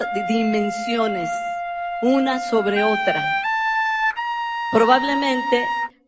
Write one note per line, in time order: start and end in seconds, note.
0.00 2.75 F5
2.75 3.43 G5
3.43 4.12 A5
4.15 5.88 A#5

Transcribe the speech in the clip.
dimensiones una sobre otra. Probablemente